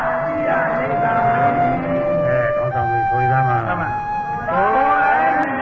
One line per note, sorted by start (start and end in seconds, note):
0.00 0.87 E5
0.87 1.78 F5
1.82 2.70 D5
2.70 3.61 G5
3.63 4.54 G#5
4.54 5.43 G5